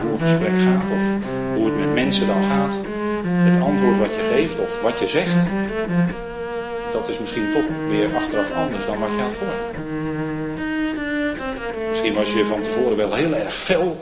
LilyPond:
\new Staff \with { instrumentName = "cello" } { \time 4/4 \tempo 4 = 148 d8 e8 fis4 g4 c4 | d4 g2 gis4 | f4 g4 a4 ais4~ | ais4 f8 g8 a8 f8 ais4~ |
ais2 dis'4 dis4 | dis'8 d'8 c'8 ais8 gis4 ais4 | dis2 dis'4 d'4 | c'8 ais8 a4 gis4 a4 | }